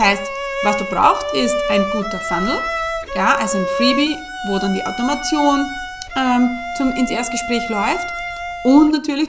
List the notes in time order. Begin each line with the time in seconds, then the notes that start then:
0.00 C#5
1.02 D5
2.02 E5
3.07 C#5
4.05 F#5
6.10 F5